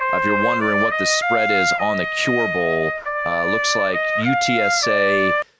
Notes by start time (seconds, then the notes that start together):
0.00 C5
0.61 D5
0.91 D#5
1.21 F5
1.79 D#5
3.05 D5
3.92 D#5
4.24 F5
4.82 D5